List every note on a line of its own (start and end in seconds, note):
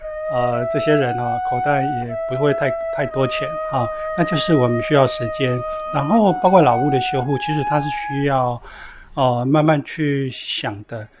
0.00 0.52 D#5
0.52 1.01 E5
1.01 2.04 F#5
2.07 3.10 E5
3.10 6.20 D#5
6.21 7.24 F#5
7.24 8.27 G#5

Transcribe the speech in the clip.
呃这些人哈、口袋也不会太太多钱哈、那就是我们需要时间，然后包括老屋的修复，其实它是需要。哦，慢慢去想的。